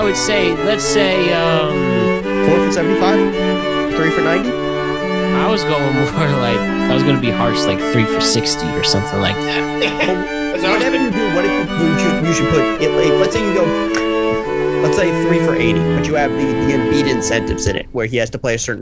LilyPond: <<
  \new Staff \with { instrumentName = "violin" } { \time 4/4 \tempo 4 = 108 fis''4 e''4 d''4 cis''4 | b'4 a'4 d''4 e''4 | d''2 fis''4 e''4~ | e''4 d''4 e''4 fis''4~ |
fis''2~ fis''8 g''8 a''4 | g''4 fis''4 e''4 d''4 | e''8 d''8 cis''4 b'2~ | b'4 a'2. | }
  \new Staff \with { instrumentName = "violin" } { \time 4/4 b'8 a'8 gis'8 a'8 b'4 a'4 | g'4 e'4 a'8 fis'8 g'4 | fis'4 a'2 b'4 | e'4 fis'4 a'2~ |
a'1 | b'8 cis''8 d''4 cis''4 a'4 | b'4 a'2. | gis'4 e'2. | }
  \new Staff \with { instrumentName = "viola" } { \time 4/4 d'4. cis'8 fis'2 | d'4 cis'4 d'4. cis'8 | d'1 | cis'4 d'4. cis'8 d'4~ |
d'2. e'4 | d'4 b4 e'4 fis'4 | e'2 fis'4 e'4~ | e'8 d'8 c'2. | }
  \new Staff \with { instrumentName = "cello" } { \time 4/4 b,4 cis4 d8 e8 fis4 | g4 a8 g8 fis8 d8 a4 | d4 fis4 d4 g4~ | g4 fis8 d8 a4 d4~ |
d2 d'4 cis'4 | b4 g4 a4 d4 | gis4 a4 d4 e4 | e,4 a,2. | }
>>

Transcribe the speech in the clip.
would say, let's say, um, Four for seventy-five. Three for ninety. I was going more like I was gonna be harsh, like three for sixty or something like that. Well, That's what I was whatever you do, what if you you should you should put it like let's say you go let's say three for 80, but you have the the Embiid incentives in it where he has to play a certain